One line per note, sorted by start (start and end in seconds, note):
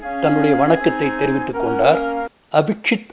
0.00 0.77 C#4
0.00 0.78 C#4
0.00 1.52 G#4
0.00 0.75 F5
0.75 1.52 C4
0.75 1.50 D#4
0.75 1.51 G#5
1.50 2.28 A#3
1.50 2.25 C#4
1.50 2.28 A#4
1.50 1.89 F#5
1.89 2.27 F5